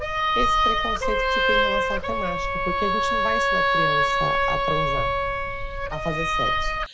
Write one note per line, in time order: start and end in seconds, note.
0.00 0.98 D#5
1.01 1.99 C5
2.03 5.90 C#5
5.90 6.86 D#5